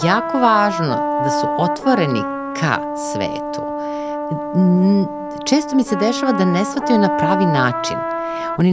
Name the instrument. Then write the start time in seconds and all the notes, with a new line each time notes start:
trombone
0.00 E4
0.87 D4
1.81 C#4
2.70 D4
5.86 C#4
6.81 D4
7.68 E4